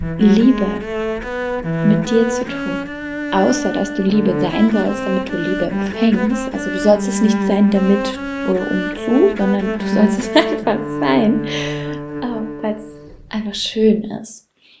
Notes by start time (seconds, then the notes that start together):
0.01 E3
0.19 F#3
0.42 G#3
0.81 A3
1.23 B3
1.63 E3
2.05 B3
2.47 C#4
2.86 D4
4.10 D3
4.50 E4
4.71 D4
4.86 C4
5.28 D4
5.71 G3
5.92 A3
6.14 B3
6.30 C4
6.54 D4
6.93 G3
7.74 C4
8.14 C#4
8.58 D4
8.96 A3
9.39 B3
9.60 A3
9.78 G3
10.22 A3
10.63 D3